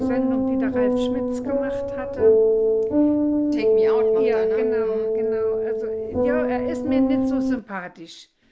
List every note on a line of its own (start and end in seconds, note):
0.00 0.72 C4
0.72 1.44 B3
1.45 2.18 C#4
2.18 2.90 A3
2.90 3.59 D4
3.59 6.12 A3
6.14 6.86 B3
6.86 7.58 C4